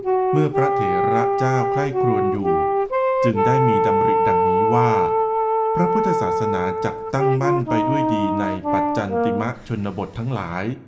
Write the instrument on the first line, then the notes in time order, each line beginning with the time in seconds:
saxophone
0.00 F#4
0.49 G4
1.89 F#4
2.40 G4
2.89 C5
3.32 A4
7.14 G4
7.38 F4
7.63 D#4
8.60 D4
9.05 A#3